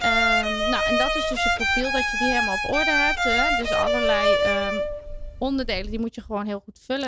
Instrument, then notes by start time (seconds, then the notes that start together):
violin
0.00 F5
0.42 D#5
1.36 F5
1.59 G5
1.83 G#5
2.73 G5
3.16 F5
3.64 D#5
3.86 D5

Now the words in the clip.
Um, nou, en dat is dus je profiel, dat je die helemaal op orde hebt. Hè? Dus allerlei um, onderdelen, die moet je gewoon heel goed vullen.